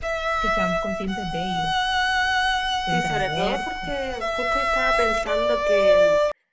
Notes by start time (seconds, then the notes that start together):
0.02 E5
1.06 F#5
4.20 E5
5.26 D5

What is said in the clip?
que seamos conscientes de ello. Sí, sobre todo porque justo yo estaba pensando que